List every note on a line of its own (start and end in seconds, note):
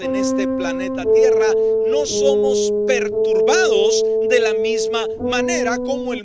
0.01 1.03 C4
1.03 2.06 A3
2.09 3.11 G#3
3.11 5.18 A3
5.20 6.19 B3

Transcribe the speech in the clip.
en este planeta Tierra no somos perturbados de la misma manera como el